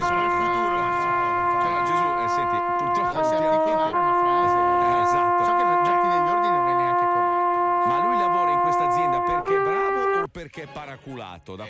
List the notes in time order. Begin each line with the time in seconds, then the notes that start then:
0.00 F4
3.14 D#4
3.92 F4
9.46 G4